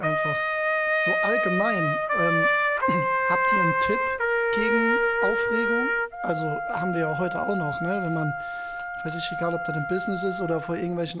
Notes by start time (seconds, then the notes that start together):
0.02 D#5
2.09 D5
2.81 C5
4.19 A#4
6.10 F5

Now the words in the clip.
einfach. So allgemein, ähm, habt ihr einen Tipp gegen Aufregung? Also haben wir ja heute auch noch, ne? wenn man, weiß ich, egal ob das im Business ist oder vor irgendwelchen